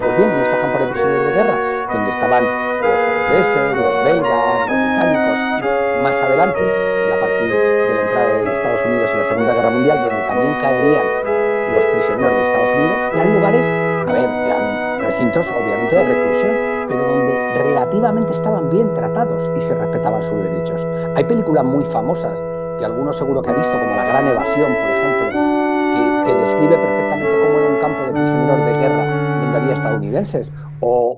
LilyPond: <<
  \new Staff \with { instrumentName = "trumpet" } { \time 4/4 \tempo 4 = 64 b'4 cis''4 dis''4 f''4 | fis''8 ais''8 gis''8 fis''8 f''4 dis''4~ | dis''4 e''4 fis''8. e''16 dis''4 | e''4 dis''4 e''4 fis''4 |
e''2 dis''4 e''4~ | e''1~ | e''4 dis''4 e''4 fis''4 | e''2 fis''2 | }
  \new Staff \with { instrumentName = "horn" } { \time 4/4 fis'2 b'2 | cis''4 dis''4 cis''2 | c''4 cis''2 b'4~ | b'1~ |
b'8 ais'8 b'2.~ | b'1~ | b'2 a'8 g'8 fis'4 | b'4 a'2. | }
  \new Staff \with { instrumentName = "trombone" } { \time 4/4 dis'4 fis'2 gis'4 | fis'8 f'8 dis'4 gis'4 ais'4 | gis'2 fis'2 | gis'4 fis'4 gis'4 dis'4 |
e'8 fis'8 gis'4 fis'4 gis'4~ | gis'1~ | gis'4 fis'4 e'4 d'4~ | d'4 cis'4 d'4 cis'4 | }
  \new Staff \with { instrumentName = "tuba" } { \time 4/4 b4 ais4 b4 ais8 gis8 | ais4 c'4 cis'4 fis4 | gis4 cis'4 ais4 b8 a8 | gis8 a8 b4 e4 b4 |
cis'4 b2 e4~ | e1~ | e4 b4 cis'4 d'4 | g4 a4 d2 | }
>>